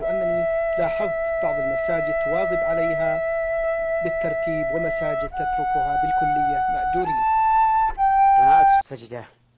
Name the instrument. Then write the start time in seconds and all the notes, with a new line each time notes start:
flute
0.00 E5
5.30 F#5
7.03 A5
7.96 G5